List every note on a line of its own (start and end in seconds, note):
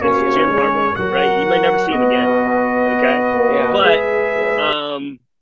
0.00 0.48 A#3
0.00 0.95 C#4
0.00 0.47 F#4
0.00 0.95 C#5
0.47 0.96 G#3
0.47 0.94 G#4
0.95 1.92 F#3
0.95 3.81 F#4
0.95 1.90 A#4
0.95 1.90 F#5
1.90 3.33 B3
1.90 4.73 B4
1.90 3.81 D#5
3.33 3.81 A#3
3.81 4.73 G#3
3.81 4.73 G#4
3.81 4.73 E5